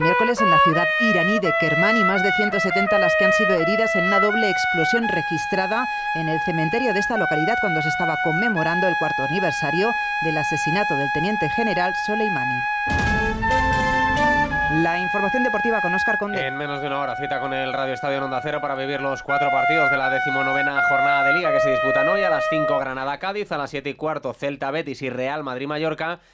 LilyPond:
\new Staff \with { instrumentName = "trumpet" } { \time 4/4 \tempo 4 = 84 b'8 cis''8 dis''4 e''4 fis''8 e''16 f''16 | dis''4 e''4 fis''4 gis''4~ | gis''2 fis''2 | gis''1~ |
gis''2~ gis''8. a''4~ a''16~ | a''16 gis''2~ gis''8 fis''4~ fis''16~ | fis''2. f''4 | fis''4 f''4 dis''2 | }